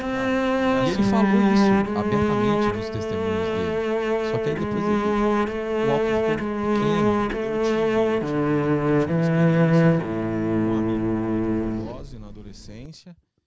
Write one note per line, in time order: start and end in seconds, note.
0.00 0.91 C4
0.95 1.85 G3
1.85 2.74 G#3
2.74 4.56 A3
4.57 5.47 G#3
5.47 6.38 A3
6.39 7.30 G#3
7.32 8.21 A3
8.21 9.08 D3
9.08 9.99 E3
10.02 11.84 A2